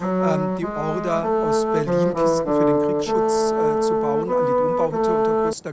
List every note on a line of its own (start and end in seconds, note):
0.00 0.61 F#3
0.61 1.21 G#3
1.21 1.83 A3
1.86 2.13 F3
2.13 2.44 E3
2.44 3.05 D3
3.05 4.26 A3
4.26 4.87 B3
4.91 5.52 A3